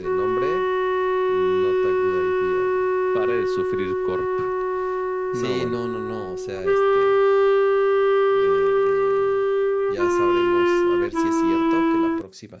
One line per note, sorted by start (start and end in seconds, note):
0.00 6.64 F#4
6.64 9.96 G4
9.96 11.08 F4
11.12 12.21 E4